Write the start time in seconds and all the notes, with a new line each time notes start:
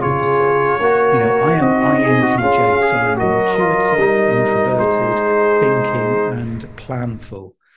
0.00 C#3 F4 G#4 C#5
0.79 A#3 F#4 A#4
1.59 C4 D#4 D#5
2.04 G#4
2.21 F#4
2.37 C#4 F4 G#4 F5
2.81 G#4
3.16 F#3 F#4 A#4 D#5
3.58 F4
3.95 G3 D#4
4.74 G#3 G#4 C5